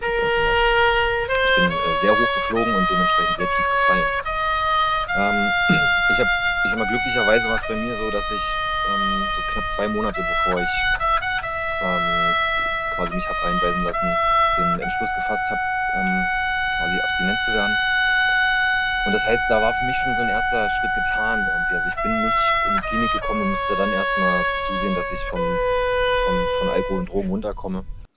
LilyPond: \new Staff \with { instrumentName = "oboe" } { \time 4/4 \tempo 4 = 71 ais'4. c''8 cis''4 dis''4 | cis''4 dis''4 f''2 | fis''4 dis''2. | e''8 fis''8 e''16 fis''16 e''2 dis''8~ |
dis''8 e''4 fis''2~ fis''8~ | fis''1~ | fis''2 e''4 dis''8 cis''8~ | cis''2 b'2 | }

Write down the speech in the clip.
ich jetzt einfach mal. Ich bin äh, sehr hoch geflogen und dementsprechend sehr tief gefallen. Ähm, ich habe, ich sag mal, glücklicherweise war es bei mir so, dass ich ähm, so knapp zwei Monate bevor ich ähm, quasi mich habe einweisen lassen, den Entschluss gefasst habe, ähm, quasi abstinent zu werden. Und das heißt, da war für mich schon so ein erster Schritt getan irgendwie. Also ich bin nicht in die Klinik gekommen und musste dann erstmal zusehen, dass ich vom, vom, von Alkohol und Drogen runterkomme,